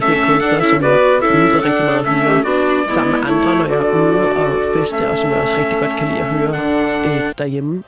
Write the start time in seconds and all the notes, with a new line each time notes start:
0.00 A3 C#4 A4 E5
0.39 D4 F#5
0.59 C#4 E4 E5
0.81 B3 F#4 B4 D5
1.20 C#4 E4 A4 E5
1.62 D4 F#5
2.03 A3 C#4 E5
2.26 G4
2.42 B3 D4 F#4 D5
2.85 G#3 B3 E4
3.25 A3 E4 A4 C#5
3.64 D3 F#4
3.70 D5
4.88 A3 C#4 E5
6.51 D3 D4 F#5